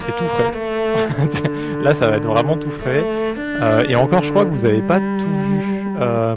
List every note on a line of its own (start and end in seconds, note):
0.00 0.53 A#3
0.53 1.09 A3
1.10 2.78 D3
2.80 3.36 A3
3.36 3.92 D4
3.95 4.51 D3
4.51 6.18 G3